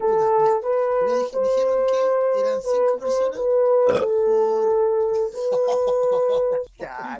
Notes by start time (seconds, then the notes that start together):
0.00 A4
0.62 B4
1.32 C5
2.64 B4
3.01 C5
3.35 B4
3.99 A4
5.33 B4